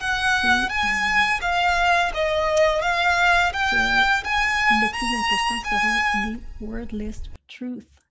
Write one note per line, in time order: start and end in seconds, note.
0.00 0.69 F#5
0.69 1.40 G#5
1.41 2.11 F5
2.14 2.81 D#5
2.81 3.52 F5
3.53 4.23 G5
4.24 4.92 G#5
4.92 5.63 A#5
5.63 6.34 G#5